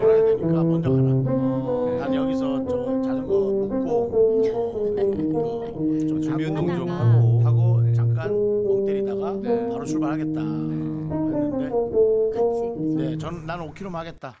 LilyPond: \new Staff \with { instrumentName = "tuba" } { \time 4/4 \tempo 4 = 146 a4 e4 c4 c'4 | b4 c'4. b8 c'4 | g4 c'8 ais8 a4 ais8 gis8 | g8 dis8 ais4 dis2 |
f4 ais,2. | gis4 g2 ais4 | dis2. dis'8 d'8 | c'8 ais8 a4 ais4 dis4 | }